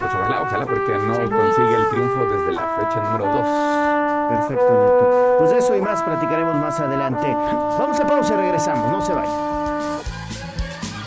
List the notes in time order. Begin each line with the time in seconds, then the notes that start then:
0.00 F#4
0.67 G4
1.30 A4
1.94 G4
2.56 E4
3.22 D4
4.52 B3
5.82 E4
7.11 D4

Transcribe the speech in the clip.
Pues ojalá, ojalá, porque no consigue el triunfo desde la fecha número 2. Perfecto, Neto. Pues de eso y más platicaremos más adelante. Vamos a pausa y regresamos. No se vayan.